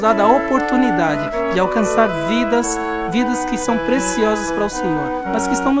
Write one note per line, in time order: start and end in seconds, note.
0.00 0.52 C#4
0.00 0.54 E4
0.00 1.04 A4
0.00 0.53 E5
0.53 1.05 D4
0.53 1.32 D4
0.53 1.03 F#5
1.03 1.31 G#3
1.03 1.30 B4
1.03 1.56 E5
1.31 1.57 A#3
1.31 1.58 C#4
1.31 1.58 C#5
1.58 1.82 B3
1.58 2.09 F#4
1.58 2.61 B4
1.58 2.08 D5
1.82 2.06 A3
2.06 2.58 G#3
2.06 3.13 E4
2.06 2.60 E5
2.61 3.14 A3
2.61 3.11 C#5
2.61 3.64 F#5
3.11 3.66 B3
3.11 3.65 D#4
3.11 5.19 B4
3.64 3.92 E3
3.64 4.70 E4
3.64 4.68 G#5
3.95 4.17 F#3
4.17 4.43 G#3
4.44 4.70 E3
4.69 5.24 B3
4.69 5.20 D#4
4.69 5.74 F#5
5.20 5.74 F#3
5.20 5.72 C#4
5.20 5.74 A#4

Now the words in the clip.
dado a oportunidade de alcançar vidas vidas que são preciosas para o Senhor, mas que estão no